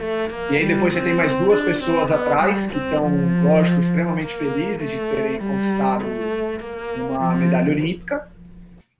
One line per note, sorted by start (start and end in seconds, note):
0.00 0.29 A3
0.29 0.59 A#3
0.61 0.91 G3
0.92 1.50 C4
1.50 1.80 D4
1.80 2.08 C4
2.08 2.38 B3
2.39 2.69 G3
2.73 3.02 C4
3.02 4.20 F3
4.20 4.79 A#3
4.79 5.39 A3
5.39 5.99 G3
6.02 6.59 A3
6.59 7.19 A#3
7.19 7.79 F3